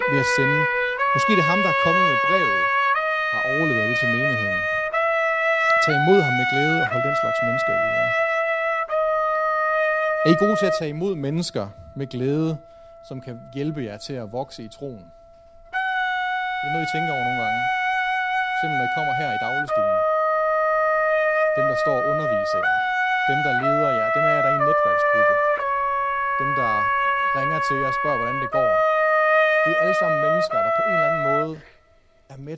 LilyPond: \new Staff \with { instrumentName = "trumpet" } { \time 4/4 \tempo 4 = 61 b'4 cis''2 dis''4~ | dis''4 e''4 fis''4 e''4~ | e''4 dis''2 e''4~ | e''1 |
fis''1 | dis''2. fis''4 | e''4 d''4 cis''2~ | cis''4 dis''2 e''4 | }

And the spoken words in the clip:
ved at sende. Måske det er ham, der er kommet med brevet, har overlevet det til menigheden. Tag imod ham med glæde og hold den slags mennesker i ære. Er I gode til at tage imod mennesker med glæde, som kan hjælpe jer til at vokse i troen? Er det noget, I tænker over nogle gange? For eksempel, når I kommer her i dagligstuen. Dem, der står og underviser jer. Dem, der leder jer. Dem er jer, der er i en netværksgruppe. Dem, der ringer til jer og spørger, hvordan det går. Det er jo alle sammen mennesker, der på en eller anden måde er med